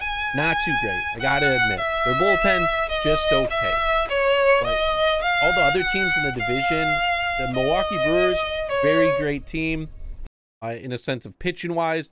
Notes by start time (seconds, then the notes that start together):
0.00 G#5
1.20 F#5
1.77 E5
2.88 D#5
3.50 E5
4.09 C#5
4.64 D#5
5.22 F5
5.77 F#5
6.39 F5
7.53 D#5
8.69 C#5